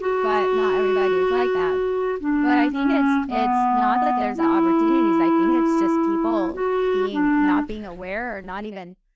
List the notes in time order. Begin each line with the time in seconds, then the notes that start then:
0.00 F#4
2.19 D4
2.71 C#4
3.27 B3
4.35 E4
6.53 F#4
7.11 D4